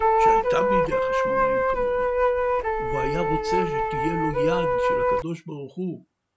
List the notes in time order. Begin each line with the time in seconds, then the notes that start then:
0.00 A4
0.43 B4
0.90 C5
1.74 B4
2.62 A4
4.33 B4